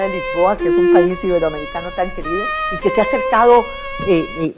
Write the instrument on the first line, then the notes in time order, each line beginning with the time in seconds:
viola
0.00 C5
0.59 F4
1.09 C#5
2.24 D#5
2.81 C5
3.35 C#5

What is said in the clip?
de Lisboa, que es un país iberoamericano tan querido y que se ha acercado eh, eh,